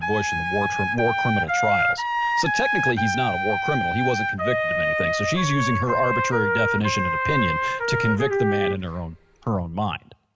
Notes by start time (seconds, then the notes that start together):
0.00 G#5
0.97 G5
1.47 F5
1.97 A#5
2.44 G#5
2.96 G5
4.38 D#5
5.35 C#5
5.87 C5
6.31 A#4
6.83 C5
7.80 A#4
8.18 G#4
8.30 G4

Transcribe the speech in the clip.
Bush in the war, tr- war criminal trials. So technically, he's not a war criminal. He wasn't convicted of anything. So she's using her arbitrary definition and opinion to convict the man in her own her own mind.